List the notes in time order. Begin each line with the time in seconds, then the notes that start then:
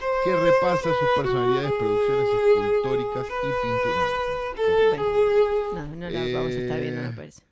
0.00 C5
0.82 B4
1.23 F#4
1.62 G#4
3.29 B4
4.56 A4
4.97 G#4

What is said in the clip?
que repasa sus personalidades, producciones escultóricas y pinturas. Ah, me corto los huevos. No, no la vamos a estar viendo, me parece.